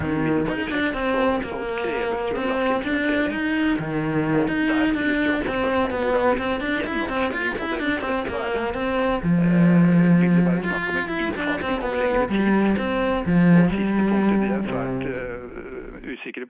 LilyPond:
\new Staff \with { instrumentName = "cello" } { \time 4/4 \tempo 4 = 127 dis4 dis'8 d'8 c'4 ais4~ | ais4 c'4 d'4 dis'4 | dis4. dis'4 d'4 c'8~ | c'8 b4 c'8 d'8 e'8 c'8 f'8 |
e'8 d'8 c'8 ais4 c'4 f8~ | f2~ f8 f'4 e'8 | d'8 c'8 b4 g4 c'4 | f4 g2 c4 | }